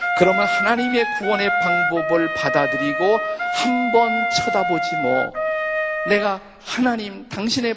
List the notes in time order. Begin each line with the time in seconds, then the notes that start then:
0.00 F5
0.76 F#5
0.97 G#5
1.22 F#5
1.45 F5
1.95 D#5
3.38 F5
5.34 D#5